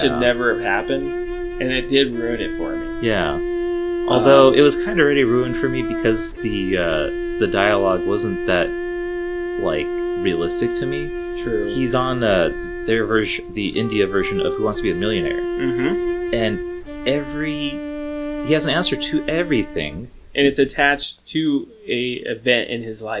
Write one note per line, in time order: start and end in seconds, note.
0.00 2.11 F4
2.13 3.17 E4
3.17 5.25 F4
5.25 6.30 E4
6.36 13.73 F4
13.75 14.73 G4
14.73 16.84 F4
16.84 20.00 D4